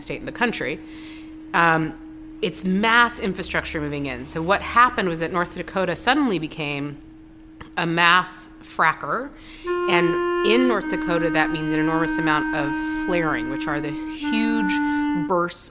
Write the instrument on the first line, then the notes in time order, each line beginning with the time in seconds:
clarinet
0.00 D#4
9.64 F4
10.78 D#4
14.20 D4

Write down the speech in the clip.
state in the country. Um, it's mass infrastructure moving in. So, what happened was that North Dakota suddenly became a mass fracker. And in North Dakota, that means an enormous amount of flaring, which are the huge bursts